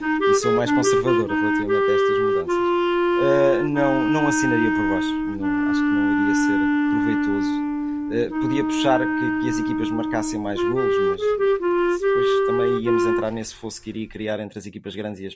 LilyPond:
\new Staff \with { instrumentName = "clarinet" } { \time 4/4 \tempo 4 = 145 dis'8 g'8 gis'8 d'8 g'8 f'8 dis'4 | g'2 f'2~ | f'4 dis'2.~ | dis'4 d'2.~ |
d'1 | dis'1~ | dis'4. f'8 g'4 gis'8 g'8 | f'4 g'2 f'4 | }